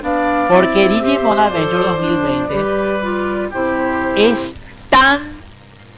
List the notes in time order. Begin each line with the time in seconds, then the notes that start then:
0.00 B3 D4 D5 F5
0.49 C4 E4 E5
0.99 G4 C5
1.49 F3 A4 D5
1.99 D4
2.48 G3 G4 B4
3.02 F4
3.50 C3 E4 G4 C5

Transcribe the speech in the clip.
Porque Digimon Adventure 2020 es tan